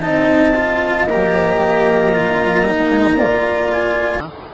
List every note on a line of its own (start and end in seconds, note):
0.00 1.06 C4
0.00 0.53 D#4
0.00 3.17 D#5
0.00 1.06 A5
0.55 1.08 F4
1.06 4.20 A#3
1.06 2.12 G4
1.06 3.72 A#5
2.12 2.64 F4
2.65 3.17 D#4
3.17 4.20 F4
3.17 4.20 D5
3.72 4.20 G#5